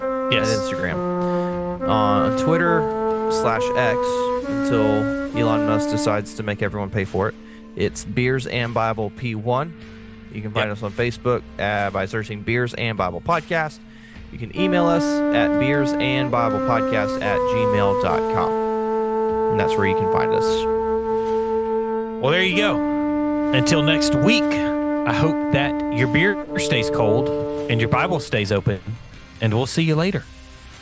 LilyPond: \new Staff \with { instrumentName = "bassoon" } { \time 4/4 \tempo 4 = 68 c'4 f4 c'4 a4 | b4 cis'4 d'4 a4~ | a1~ | a1~ |
a8 d'2 c'4 b8~ | b8 a2.~ a8~ | a4. d'2~ d'8~ | d'2 d2 | }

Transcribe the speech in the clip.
Yes. at Instagram. Uh, on Twitter slash X until Elon Musk decides to make everyone pay for it. It's Beers and Bible P1. You can find Yep. us on Facebook uh, by searching Beers and Bible Podcast. You can email us at beers and Bible podcast at gmail.com. And that's where you can find us. Well, there you go. Until next week, I hope that your beer stays cold and your Bible stays open, and we'll see you later.